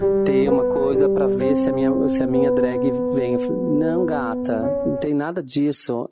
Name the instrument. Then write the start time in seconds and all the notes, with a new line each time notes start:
tuba
0.00 G3
0.46 B3
0.93 G3
1.39 C4
2.31 B3
4.60 C#4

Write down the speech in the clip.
ter uma coisa para ver se a minha se a minha drag vem. Falei, não, gata, não tem nada disso.